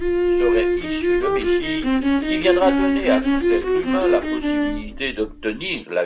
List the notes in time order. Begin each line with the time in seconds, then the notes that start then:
0.00 F4
0.83 D#4
1.02 F4
1.22 G4
1.43 F4
1.62 D#4
1.83 C4
2.02 C#4
2.22 D#4
2.43 F4
2.61 C#4
3.04 C4
3.23 C#4
3.41 F4
3.63 F#4
3.83 C4
4.01 F4
4.23 D#4
4.41 D4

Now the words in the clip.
serait issu le Messie qui viendra donner à tout être humain la possibilité d'obtenir la